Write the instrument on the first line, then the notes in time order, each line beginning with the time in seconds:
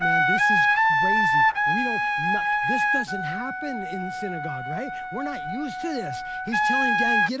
trumpet
0.00 F#5
0.38 G#5
0.75 A5
1.54 G#5
3.06 F#5
6.51 G#5